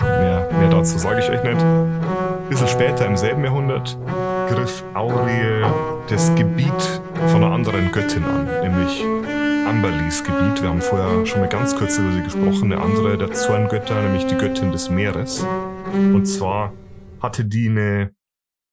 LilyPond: \new Staff \with { instrumentName = "double bass" } { \time 4/4 \tempo 4 = 117 b4 e4 b4 e4 | fis4 b,2. | fis2 b,4 dis4 | e4 fis4 e4 e'8 d'8 |
cis'8 b8 cis'8 a8 d'2 | cis'4 b8 a8 b8 cis'8 d'4 | g4 a4 b4 c'4~ | c'2 fis4 g4 | }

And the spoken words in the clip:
Mehr, mehr dazu sage ich euch nicht. Bisschen später im selben Jahrhundert griff Aurie das Gebiet von einer anderen Göttin an, nämlich Amberlys Gebiet. Wir haben vorher schon mal ganz kurz über sie gesprochen. Eine andere der Zorngötter, nämlich die Göttin des Meeres. Und zwar hatte die eine,